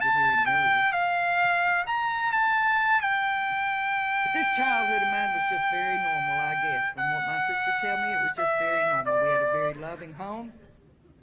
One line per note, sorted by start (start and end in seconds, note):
0.00 0.46 A5
0.46 0.92 G5
0.92 1.85 F5
1.86 2.32 A#5
2.32 3.01 A5
3.01 6.96 G5
6.97 8.36 F#5
8.36 9.05 E5
9.05 9.75 D5